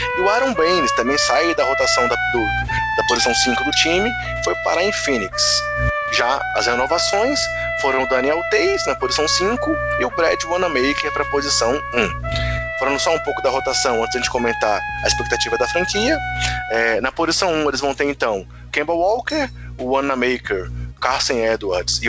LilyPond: \new Staff \with { instrumentName = "trumpet" } { \time 4/4 \tempo 4 = 113 b'4 cis''4 d''4 e''4 | fis''8 g''8 a''4 g''4 fis''4 | e''2 d''2 | fis''4 e''2.~ |
e''4 cis''4 d''4 cis''4~ | cis''2. e''4~ | e''4 fis''2 gis''4~ | gis''2 fis''2 | }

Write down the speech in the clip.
e o Aaron Baines também sai da rotação da, do, da posição 5 do time, foi parar em Phoenix. Já as renovações foram o Daniel Tays na posição 5 e o Brad Wanamaker para a posição 1. Falando só um pouco da rotação antes de comentar a expectativa da franquia. É, na posição 1 eles vão ter então Campbell Walker, o Wanamaker, Carson Edwards e